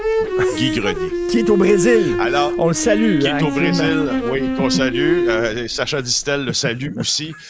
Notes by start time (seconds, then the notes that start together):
0.00 A4
0.28 F#4
0.52 D#4
0.83 G#4
0.96 F#4
1.09 F4
2.72 D#4
3.29 C#4
4.08 C4
4.20 A#3
4.38 C4
4.91 F4